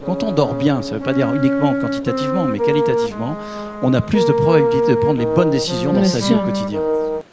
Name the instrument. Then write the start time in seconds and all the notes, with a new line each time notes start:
bassoon
0.00 C#3
0.98 C#4
2.05 C4
2.57 A#3
3.09 G#3
4.12 A#3
5.15 D#3
5.66 F3
6.19 G3
6.71 D#3